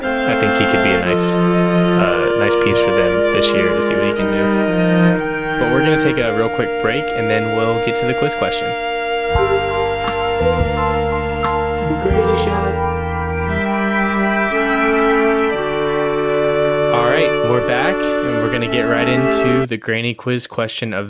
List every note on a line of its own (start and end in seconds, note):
0.00 1.04 A3
0.00 1.04 C4
0.00 1.02 C5
0.00 1.05 F5
1.02 2.08 F3
1.02 4.14 F4
1.02 2.06 A4
1.02 2.06 D#5
2.06 3.12 A#3
2.06 14.49 A#4
2.06 4.13 D5
3.14 4.17 G#3
4.15 4.67 G3
4.15 6.20 D#4
4.15 5.19 D#5
4.67 5.17 F3
5.17 6.21 D#3
5.17 6.22 G5
6.20 13.46 A#3
6.20 14.47 D4
6.20 13.48 F5
13.46 14.50 G3
13.46 15.50 E5
14.50 15.53 A3
14.50 15.53 C#4
14.50 19.14 A4
15.50 17.60 D3
15.50 18.63 F#4
15.50 18.60 D5
17.62 18.61 D4
18.61 19.64 A3
18.61 19.65 C#4
18.61 19.65 E5
19.14 19.65 G4